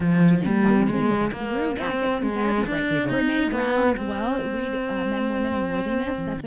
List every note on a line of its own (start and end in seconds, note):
0.00 0.44 F3
0.44 0.87 G3
0.87 1.31 G#3
1.32 1.76 A#3
1.79 2.22 C4
2.22 2.66 G#3
2.66 3.08 D4
3.08 3.51 D#4
3.51 3.95 B3
3.96 6.39 C4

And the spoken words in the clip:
actually Mm-hmm. talking to people about it. through, yeah, get some therapy. The right people. Brene Brown as well. Read uh, Men, Women, and Worthiness. That's Mm-hmm.